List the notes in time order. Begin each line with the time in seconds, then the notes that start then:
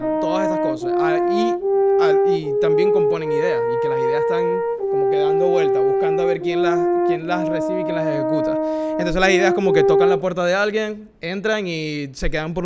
0.00 D#4
0.80 F4
1.60 G4
2.42 G#4
3.19 A#4
4.78 G4
6.40 F4
7.20 D#4
9.22 F4
9.59 G4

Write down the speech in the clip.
todas estas cosas. Ah, y, y también componen ideas, y que las ideas están como que dando vueltas, buscando a ver quién las, quién las recibe y quién las ejecuta. Entonces las ideas como que tocan la puerta de alguien, entran y se quedan por